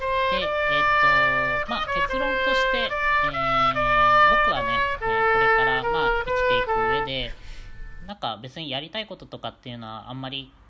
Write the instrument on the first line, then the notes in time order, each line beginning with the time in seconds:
oboe
0.00 C5
0.41 D5
1.67 D#5
1.87 C#5
2.09 C5
2.89 D5
3.33 E5
3.74 D5
4.55 C#5
5.01 A4
5.82 A#4
6.26 B4
6.67 A4